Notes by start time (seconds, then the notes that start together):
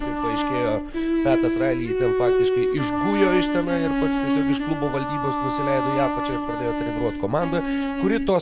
0.00 D4
0.94 E4
1.85 F#4
2.77 D4
3.67 C#4
4.59 D4
7.41 C#4